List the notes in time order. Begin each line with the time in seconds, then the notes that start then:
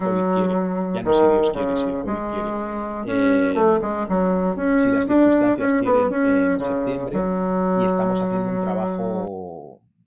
0.00 F#3
1.04 D#3
1.53 C#3
2.06 G#3
3.06 C#4
3.54 A3
3.81 G#3
4.08 F#3
4.56 C#4
5.07 D4
5.57 C#4
5.84 B3
6.09 C#4
6.58 C#3
7.13 F#3